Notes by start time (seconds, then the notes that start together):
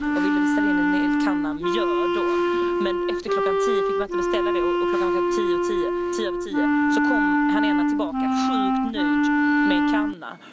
0.00 D4
1.60 F4
3.25 G4
4.08 F4
6.49 D4
8.10 C4
8.94 D4